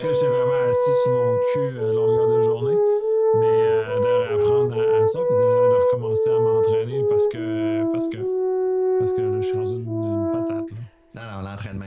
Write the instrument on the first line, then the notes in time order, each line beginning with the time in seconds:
horn
0.00 B4
1.76 A4
2.58 G#4
2.99 A4
3.86 B4
4.26 G#4
4.72 A4
5.14 B4
6.00 A4
6.90 G#4
7.33 E4
8.16 F#4
9.85 E4